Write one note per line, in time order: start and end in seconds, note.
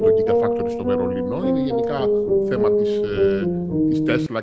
0.00 0.26 A3
0.26 0.83 A#3
0.83 1.41 B3
1.42 1.70 C4
1.70 1.97 A#3
1.97 2.26 G#3
2.27 2.54 G3
2.54 3.12 G#3
3.15 3.41 G3
3.41 3.69 F3
3.70 4.26 D#3